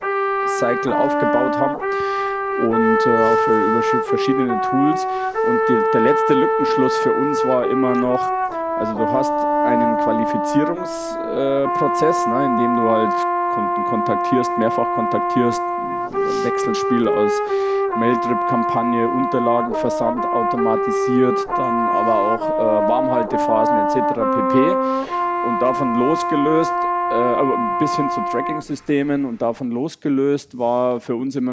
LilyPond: \new Staff \with { instrumentName = "trombone" } { \time 4/4 \tempo 4 = 67 g'4 d'4 g'4 a'4~ | a'8 g'8 fis'4 a'2~ | a'8 g'8 fis'8 e'8 d'2 | e'4 f'2.~ |
f'2 g'4 gis'8 g'8 | f'2 dis'8 f'8 g'4 | f'4 dis'4 d'4 c'4 | f'1 | }